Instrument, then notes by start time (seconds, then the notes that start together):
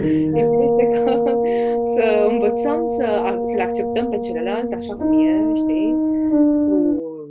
tuba
0.00 D#3
0.32 A#3
5.00 D#4
6.30 D4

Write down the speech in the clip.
Ideea este că să învățăm să, să le acceptăm pe celălalt așa cum e, știi? Cu